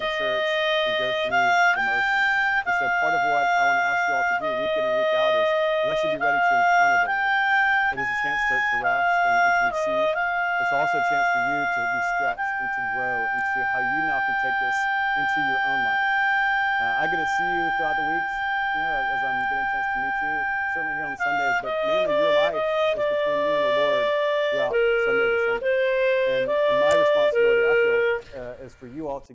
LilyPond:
\new Staff \with { instrumentName = "clarinet" } { \time 4/4 \tempo 4 = 68 dis''4. f''8 g''4 f''4~ | f''4 dis''2 f''4 | g''4 gis''4 f''4 dis''8 f''8~ | f''2 g''2~ |
g''1~ | g''1 | f''8 dis''8 d''8 dis''8 d''2 | ais'4 c''4 d''4 ais'4 | }